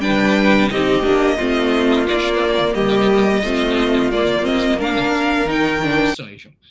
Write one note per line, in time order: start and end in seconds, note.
0.00 0.68 G3
0.00 0.69 D4
0.00 0.71 B4
0.00 0.68 G5
0.70 1.03 C4
0.70 1.02 D#4
0.70 1.36 G4
0.70 2.06 D#5
1.02 1.37 A#3
1.02 1.36 D4
1.36 2.08 A3
1.36 2.05 C4
1.36 2.73 F4
2.05 3.42 A#3
2.05 2.74 A#3
2.05 2.74 D5
2.74 3.42 G3
2.74 3.42 G4
2.74 4.11 D#5
3.43 4.10 A3
3.43 4.13 C4
3.43 4.78 F4
4.10 5.44 A#3
4.10 4.42 A#3
4.10 4.45 D5
4.42 4.76 C4
4.42 4.79 D#5
4.78 5.46 D4
4.78 6.14 A#4
4.78 5.49 F5
5.44 6.12 D#3
5.44 5.80 D#4
5.44 6.14 G5
5.83 6.14 D4